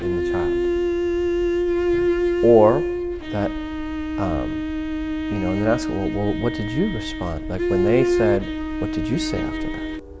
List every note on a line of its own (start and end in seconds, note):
0.00 3.20 F4
3.21 7.58 D#4
7.58 8.38 F4
8.41 9.99 D#4